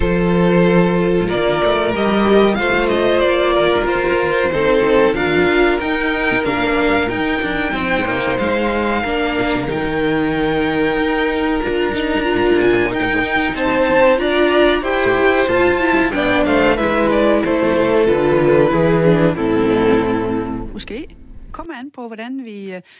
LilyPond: <<
  \new Staff \with { instrumentName = "violin" } { \time 4/4 \tempo 4 = 93 c''2 d''4 dis''4 | f''8 dis''8 d''4 c''2 | f''4 g''4 f''4 g''4~ | g''4 f''2 g''4~ |
g''2 ais''4. gis''8 | g''4 a''4 ais''4 g''4 | a''4 g''8 f''8 e''8 d''8 c''4 | b'2 a'2 | }
  \new Staff \with { instrumentName = "violin" } { \time 4/4 a'2 ais'2 | c''4. ais'4. a'4 | ais'1 | c''2 ais'2~ |
ais'1~ | ais'4 c''4 d''4 c''4~ | c''4 d''8 c''8 b'4 a'4~ | a'4 gis'4 e'2 | }
  \new Staff \with { instrumentName = "viola" } { \time 4/4 f'2. g'4 | f'2. dis'4 | f'4 dis'4 d'4 dis'4~ | dis'2 d'4 dis'4~ |
dis'2 f'8 dis'8 f'4 | dis'2 f'4 g'4 | f'8 e'8 d'4 e'2 | f'4 e'8 d'8 c'2 | }
  \new Staff \with { instrumentName = "cello" } { \time 4/4 f2 ais8 a8 g4 | a4 ais4 f'4 c'4 | d'4 dis'4 ais4 dis'8 d'8 | c'8 ais8 gis4 ais4 dis4~ |
dis4 dis'4 d'2 | dis'4 c'4 d'4 e'4 | f'4 b8 a8 gis4 a4 | d4 e4 a,2 | }
>>